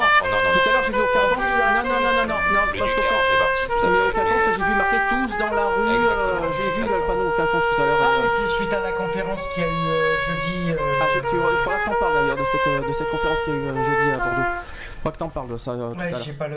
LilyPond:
\new Staff \with { instrumentName = "oboe" } { \time 4/4 \tempo 4 = 131 d''8 c''4. b'4 g'4 | c''4 d''4 c''2 | ais'4 a'4 g'4. gis'8 | ais'2 c''4 ais'4~ |
ais'1~ | ais'8 cis''2. c''8~ | c''8 ais'4 gis'8 ais'4 c''4 | ais'2 a'4 f'4 | }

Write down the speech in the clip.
entre- non, non, Tout non. à l'heure j'ai vu au Quinconce. ville, là, Non, non, non, non, non, non. le parce nucléaire en fait partie, tout à Mais fait. au Quinconce, j'ai vu marqué tous dans la rue. Euh, j'ai vu le exactement. panneau au Quinconce tout à l'heure. Ah, euh, mais c'est suite à la conférence qu'il y a eu euh, jeudi. euh, Ah, je- tu, il faudra que t'en parles d'ailleurs de cette, euh, de cette conférence qu'il y a eu euh, jeudi à Bordeaux. Il faudra que t'en parles de ça euh, Ouais, j'ai pas le.